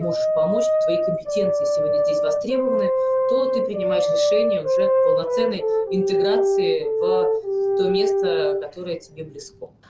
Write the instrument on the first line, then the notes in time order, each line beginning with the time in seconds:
horn
0.00 D#5
1.25 D5
2.48 C5
3.73 D5
4.63 C5
5.22 B4
5.59 A4
5.86 G4
6.81 A4
7.43 G4